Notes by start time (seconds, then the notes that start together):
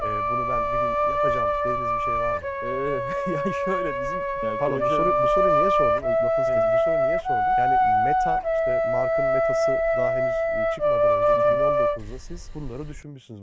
0.00 D5
2.41 C#5
4.79 D5
6.01 E5
7.22 F#5
8.42 E5
10.78 D5